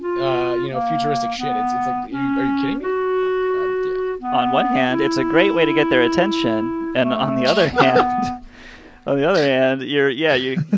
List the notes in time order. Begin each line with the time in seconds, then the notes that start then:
0.00 F4
0.69 A#3
1.37 B3
2.10 C#4
2.79 F#4
4.19 B3
4.88 E4
7.00 A3
7.70 B3